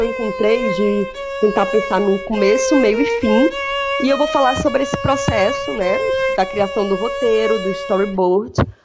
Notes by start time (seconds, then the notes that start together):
0.00 C5
1.14 C#5
2.33 C5
2.91 A#4
3.21 C5
3.50 C#5
4.06 D#5
4.66 C#5
5.80 C5
6.40 C#5